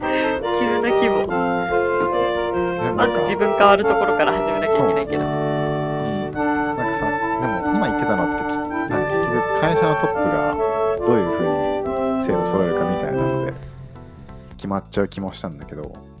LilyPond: <<
  \new Staff \with { instrumentName = "clarinet" } { \time 4/4 \tempo 4 = 142 c''4 d''4 dis''4 f''4~ | f''4 d''4 c''4 d''4 | e''4 f''4 e''2 | d''2. fis''4 |
a''4. g''8 fis''2~ | fis''8 g''8 a''2 g''4 | f''4 e''4 d''2 | e''4 d''2 c''4 | }
  \new Staff \with { instrumentName = "saxophone" } { \time 4/4 g'8 a'8 ais'2 a'4 | c''4. ais'4 a'8 ais'4~ | ais'4 a'4 ais'4 a'4 | fis'2. a'4~ |
a'1~ | a'4 d''2 cis''4 | d''4 cis''4 a'4 g'4~ | g'4 a'4 g'2 | }
  \new Staff \with { instrumentName = "saxophone" } { \time 4/4 dis'4 f'4 g'4 c'4 | f'1 | g'4 cis'8 d'4. cis'4 | a2. d'4 |
e'8 d'8 e'4 d'2~ | d'8 e'8 fis'8 g'8 a'2~ | a'2 f'8 e'8 d'4 | c'4. b16 a16 b4 e'4 | }
  \new Staff \with { instrumentName = "tuba" } { \time 4/4 c'4 ais8 gis8 g4 f4 | a4 ais4 f4 ais4 | a8 g8 a4 g4 a4 | d2. d'4 |
cis'2 d'2~ | d'4 d8 e8 fis8 g8 a4 | d'4 a2 b4 | c'4 f4 g4 c4 | }
>>